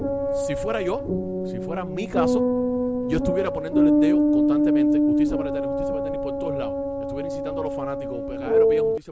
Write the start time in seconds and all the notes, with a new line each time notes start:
0.00 C#4
1.08 F#3
2.13 B3
3.19 C#4
3.71 D4
5.30 C#4
8.45 A3